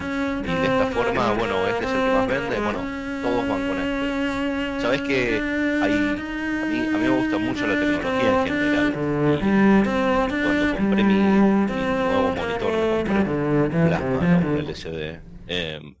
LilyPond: \new Staff \with { instrumentName = "cello" } { \time 4/4 \tempo 4 = 131 cis'4 c'4 ais8 gis8 ais4 | c'4 ais8 gis8 cis'2~ | cis'2.~ cis'8 d'8~ | d'4. dis'2~ dis'8~ |
dis'8 d'4 c'4 d'4 d8~ | d8 g4 c'4 d'4 g8~ | g4. c'4. ais8 a8~ | a8 g8 d4 e8 c8 f8 d8 | }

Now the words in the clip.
Y de esta forma, bueno, este es el que más vende, bueno, todos van con este. ¿Sabes que hay a mí, a mí me gusta mucho la tecnología en general y, cuando compré mi, mi, nuevo monitor, me compré un, plasma, no un LCD, eh,